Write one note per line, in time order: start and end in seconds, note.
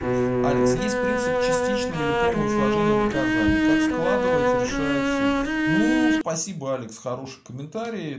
0.02 0.76 B2
0.76 1.93 B3
1.93 2.32 A#3
2.33 3.11 G#3
3.12 3.90 D#4
3.90 4.68 B3
4.70 5.45 C#4
5.45 6.21 D#4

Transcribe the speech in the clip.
Алекс, есть принцип частичного или полного сложения наказания. Как складывается, решает суд. Ну, спасибо, Алекс, хороший комментарий.